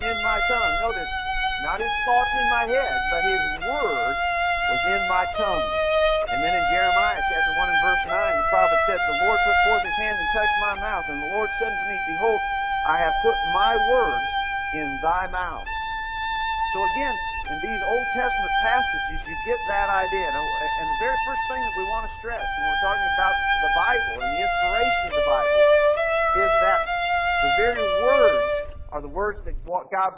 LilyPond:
\new Staff \with { instrumentName = "violin" } { \time 4/4 \tempo 4 = 67 f''4 fis''4 gis''4 fis''4 | f''2 dis''4 f''4 | g''4 e''4 f''4 gis''4 | g''1~ |
g''4. a''2 g''8~ | g''4. a''2~ a''8~ | a''4 g''2 f''4 | d''4 e''4 f''4 d''4 | }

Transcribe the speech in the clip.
in my tongue. Notice, not His thoughts in my head, but His word was in my tongue. And then in Jeremiah chapter 1 and verse 9, the prophet said, The Lord put forth his hand and touched my mouth. And the Lord said unto me, Behold, I have put my words in thy mouth. So again, in these Old Testament passages, you get that idea. And the very first thing that we want to stress when we're talking about the Bible and the inspiration of the Bible is that the very words are the words that God